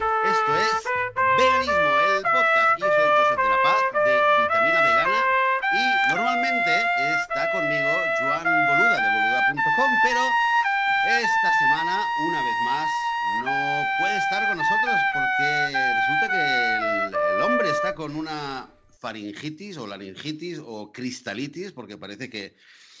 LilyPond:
\new Staff \with { instrumentName = "trumpet" } { \time 4/4 \tempo 4 = 107 a'4. b'8 c''4 d''4 | e''4 d''4 c''4 d''4 | e''4 c''4 g''4 f''4~ | f''4 e''2 f''4 |
g''4 a''4 ais''4 g''4 | a''4 ais''2. | g''2 a''8 g''8 fis''4 | g''4 fis''4 e''8 d''4. | }